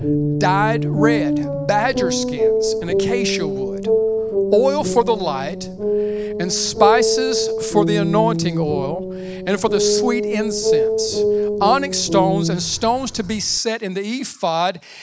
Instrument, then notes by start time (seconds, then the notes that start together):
tuba
0.00 D3
0.95 D4
1.41 C#4
1.94 B3
2.36 A3
2.88 G3
3.84 A3
4.31 G3
4.82 F#3
5.78 G#3
6.75 A3
7.71 E3
8.68 F#3
9.67 G#3
10.62 A3
11.12 G#3
11.59 F#3
12.07 E3